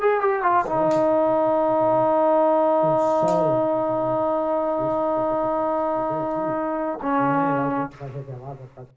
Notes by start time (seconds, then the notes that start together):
0.00 G#4
0.20 G4
0.42 F4
0.65 D#4
7.01 C#4